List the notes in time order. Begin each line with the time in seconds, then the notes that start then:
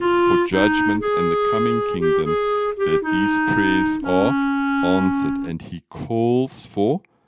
0.00 F4
0.50 D#4
0.99 G#4
1.99 G4
2.24 G#4
2.76 G4
3.01 D#4
4.00 C#4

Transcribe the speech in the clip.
for judgment and the coming kingdom, that these prayers are answered. And he calls for